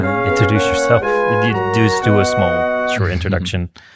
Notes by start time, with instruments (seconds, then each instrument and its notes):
0.00 tuba C#4, trombone C#4, horn G#4, trumpet F5
0.27 tuba B3
0.52 tuba A#3, horn C#5, trumpet F#5
1.00 tuba G#3, trombone F4, horn B4, trumpet G#5
1.49 tuba F#3, trombone F#4, horn A#4, trumpet A#5
2.01 tuba B3, horn D#5, trumpet F#5